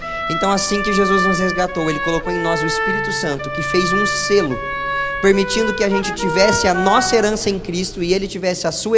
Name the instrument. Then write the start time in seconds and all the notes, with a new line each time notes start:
oboe
0.00 E5
0.55 D5
1.67 C#5
2.24 A4
3.38 D5
4.49 C#5
5.31 B4
5.90 A#4
6.01 G#4
6.18 A#4
6.72 F#4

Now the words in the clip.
Então, assim que Jesus nos resgatou, Ele colocou em nós o Espírito Santo, que fez um selo, permitindo que a gente tivesse a nossa herança em Cristo e Ele tivesse a sua